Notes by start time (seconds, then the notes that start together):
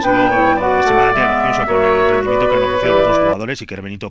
0.00 B3 D4 B4 G5
0.30 E4 C#5
0.56 F#4 D5 F#5
0.84 A3
1.12 G#3 B3 E5
1.67 A#3 F#4 C#5
2.24 B3 B4 D5
2.54 C#5
2.80 E3 G4 D5
3.06 E4